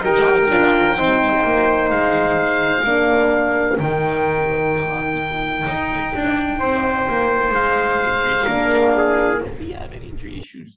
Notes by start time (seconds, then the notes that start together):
0.00 D#4 G4 A#4 G5
0.49 D4 F4
0.95 C4 D#4 C5
1.44 A#3
1.90 G#3 F5
2.84 A#3 D4 A#4
3.78 D#3 D#4 G5
5.67 D#4
6.14 D4
6.59 C4 C5
7.08 A#3
7.51 G#3 F5
8.44 A#3 D4 A#4
8.97 G#4